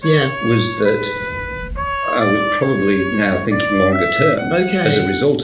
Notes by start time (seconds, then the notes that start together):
0.01 C#5
0.84 B4
1.75 C#5
2.19 D5
2.60 C#5
3.50 D5
3.92 E5
4.37 F#5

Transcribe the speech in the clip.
Yeah. was that I was probably now thinking longer term Okay. as a result